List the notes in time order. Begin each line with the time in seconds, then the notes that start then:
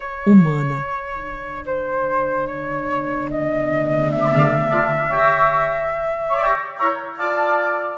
0.00 C#5
1.66 C5
2.47 C#5
3.30 D#5
4.11 E5